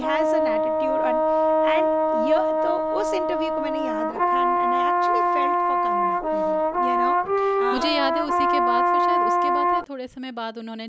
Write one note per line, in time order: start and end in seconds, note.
0.00 4.14 D#4
4.18 6.22 F4
6.22 6.73 D#4
6.73 7.25 F4
7.25 7.77 G4
7.79 8.28 E4
8.28 9.83 F4